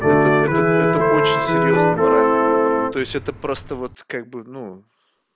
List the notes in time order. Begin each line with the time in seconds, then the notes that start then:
0.00 D3 A3 F#4 D5
0.46 E3 E4 G#4 B4
0.97 A3 A4 C5
1.45 E3 G#4 B4
1.74 D4
1.95 A3 C4 E4 A4